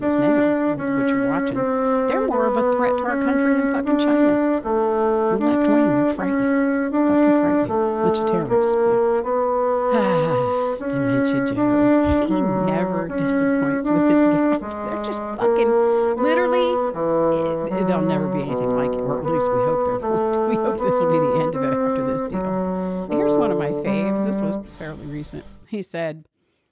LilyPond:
\new Staff \with { instrumentName = "bassoon" } { \time 4/4 \tempo 4 = 78 d'4 cis'4 c'4 b4 | cis'4 d'4 a4 d'4 | cis'4 d'4 a4 ais4 | b2 cis'4 d'4 |
fis4 cis'4 d'4 gis4 | ais4 b4 e4 fis4 | b,4 b4 a4 b4 | c'4 fis4 d4 g4 | }